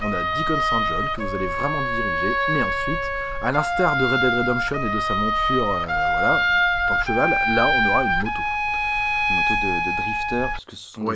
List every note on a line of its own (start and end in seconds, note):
0.00 1.18 D#5
1.18 3.52 C#5
3.52 4.70 F5
4.73 5.87 D#5
5.87 7.05 F5
7.06 8.24 G5
8.25 10.59 G#5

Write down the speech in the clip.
On a Deacon St. John que vous allez vraiment diriger, mais ensuite, à l'instar de Red Dead Redemption et de sa monture, euh, voilà, tant que cheval, là, on aura une moto. Moto de, de drifter, puisque ce sont Ouais.